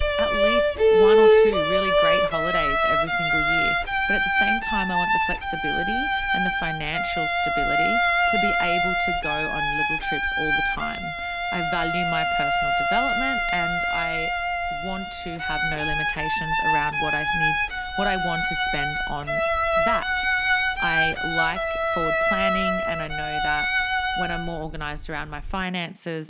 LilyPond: \new Staff \with { instrumentName = "violin" } { \time 4/4 \tempo 4 = 78 d''4 a'4 d''4 e''4 | f''4 g''4 a''4 g''4~ | g''4 f''2. | gis''4 g''4 f''2~ |
f''1 | fis''8 gis''8 a''4 gis''4 fis''4~ | fis''4 e''4 fis''4 g''8 fis''8 | e''2 fis''2 | }